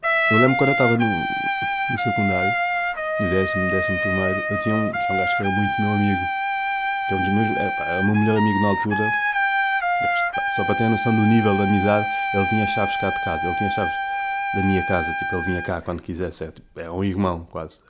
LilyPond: \new Staff \with { instrumentName = "trumpet" } { \time 4/4 \tempo 4 = 122 e''4 f''4 g''2 | f''2 dis''2~ | dis''2 f''4 g''4~ | g''1~ |
g''8 gis''8 ais''4 gis''4 g''4 | f''4 g''2.~ | g''1~ | g''1 | }